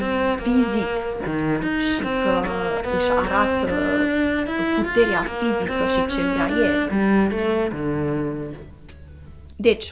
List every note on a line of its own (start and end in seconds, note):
0.00 0.38 C4
0.38 1.19 A#3
1.26 1.62 D#3
1.62 2.02 D#4
2.03 2.43 C4
2.46 2.84 A#3
2.84 3.24 B3
3.27 3.67 C4
3.70 4.46 D4
4.46 4.85 E4
4.85 5.25 F4
5.26 5.67 A#3
5.68 6.08 C4
6.08 6.48 C#4
6.48 6.89 D4
6.90 7.31 G3
7.31 7.71 A3
7.72 8.53 D3